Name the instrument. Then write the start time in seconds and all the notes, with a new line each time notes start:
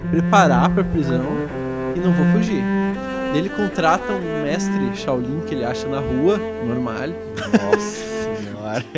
cello
0.02 F3
1.03 E3
1.24 D3
1.50 C3
1.96 F3
2.49 G3
2.95 C4
3.48 D4
3.74 C4
3.98 B3
4.21 A3
4.49 G3
4.96 A3
7.44 G#3
7.92 A3